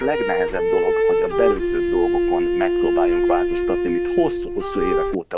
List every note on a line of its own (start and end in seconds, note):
0.00 0.52 A#4
0.54 1.30 A4
1.30 1.56 G4
1.58 4.60 F4
4.60 5.13 G4